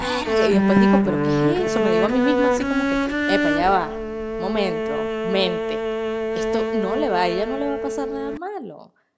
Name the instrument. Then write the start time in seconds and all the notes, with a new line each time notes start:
cello
0.00 B3
0.25 A3
0.52 G3
1.04 D3
1.57 A3
2.09 B3
2.61 C#4
3.09 D4
3.67 A3